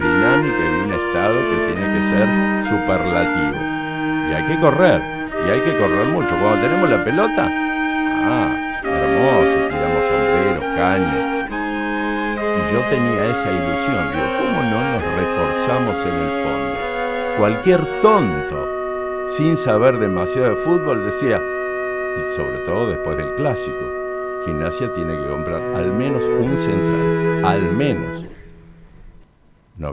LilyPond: <<
  \new Staff \with { instrumentName = "trumpet" } { \time 4/4 \tempo 4 = 68 ais'8 c''8 d''4 dis''4 f''4 | g''2 dis''4 f''4 | g''2 dis''4 f''4 | g''4 gis''4 dis''4 f''4 |
g''4 gis''4 f''2 | fis''4 dis''2.~ | dis''1~ | dis''2 b'2 | }
  \new Staff \with { instrumentName = "viola" } { \time 4/4 f'4 ais'2.~ | ais'1~ | ais'2 g'4 gis'4 | ais'4 c''2 cis''4~ |
cis''4 dis''4 cis''2~ | cis''4 b'2.~ | b'1~ | b'4. a'8 gis'2 | }
  \new Staff \with { instrumentName = "clarinet" } { \time 4/4 d'8 dis'8 f'4 dis'4. d'8 | dis'2 g'4 f'4 | dis'2 ais4 c'4 | cis'4 dis'4 gis'2 |
ais'4 gis'2. | fis'1~ | fis'1~ | fis'2 e'2 | }
  \new Staff \with { instrumentName = "cello" } { \time 4/4 ais4. a8 g4 ais4 | dis2 dis'4 d'4 | dis'2 cis'4 c'4 | ais4 gis2 cis'4 |
c'8 ais8 c'4 cis'4 b4 | ais4 b2.~ | b1~ | b4 b,4 e2 | }
>>